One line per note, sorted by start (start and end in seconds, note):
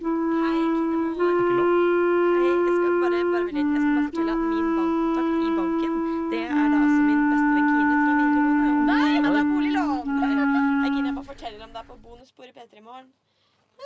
0.00 1.16 E4
1.16 3.49 F4
3.49 4.08 D4
4.12 6.47 E4
6.47 10.00 D4
10.03 11.20 C#4